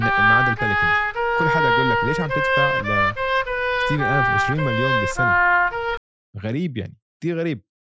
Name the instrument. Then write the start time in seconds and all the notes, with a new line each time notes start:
oboe
0.00 G4
0.57 G#4
1.14 A#4
2.29 C5
2.83 D5
3.16 C5
3.46 B4
3.98 G4
4.57 C5
5.15 F4
5.71 A#4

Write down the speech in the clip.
ما عدا الباليكنز كل حدا يقول لك ليش عم تدفع ل ستيفن ادمز 20 مليون بالسنة؟ غريب يعني كثير غريب.